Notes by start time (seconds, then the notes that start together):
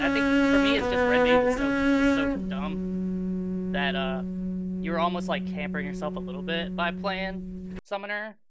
0.00 C#4
0.79 B3
1.57 C#4
2.34 F#3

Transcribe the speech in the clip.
I think for me, it's just red mage is so was so dumb that uh you're almost like hampering yourself a little bit by playing summoner.